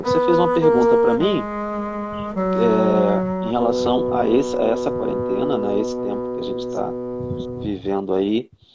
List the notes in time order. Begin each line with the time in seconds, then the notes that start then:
0.03 B3
0.60 A#3
1.18 G#3
2.35 F#3
3.55 B2